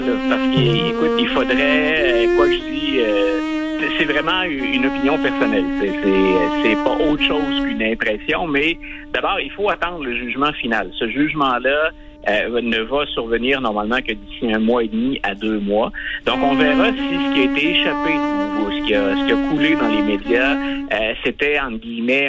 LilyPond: \new Staff \with { instrumentName = "viola" } { \time 4/4 \tempo 4 = 92 c'4 ais4 c'4 f'4 | dis'2. cis'4~ | cis'4 d'2 cis'4 | d'1~ |
d'1~ | d'1~ | d'4 c'4 cis'4 d'4~ | d'4 cis'4 d'4 cis'4 | }